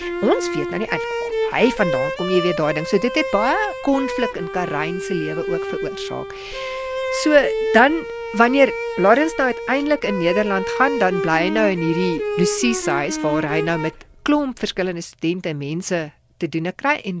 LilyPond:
\new Staff \with { instrumentName = "violin" } { \time 4/4 \tempo 4 = 138 f'2 ais'4 a'8 ais'8 | c''4 d''4 c''2~ | c''4 b'4 g'2~ | g'2. c''4~ |
c''4 a'4 ais'2~ | ais'2. b'4 | ais'4. g'8 dis'4 ais'4 | gis'4 fis'8 f'8 dis'4 gis'8 ais'8 | }